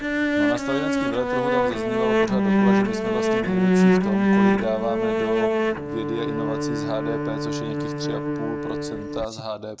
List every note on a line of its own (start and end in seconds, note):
0.00 0.57 D4
0.57 1.14 C#4
1.14 1.72 B3
1.73 2.28 A3
2.28 2.85 G3
2.85 3.43 A3
3.46 4.01 F#3
4.01 4.58 G3
4.59 5.75 A3
5.75 9.22 D3